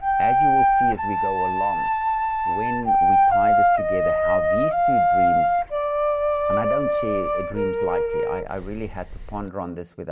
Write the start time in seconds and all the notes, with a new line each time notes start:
0.00 G5
0.96 A5
2.84 G5
3.31 F5
3.77 D#5
4.70 F5
5.70 D5
7.53 A#4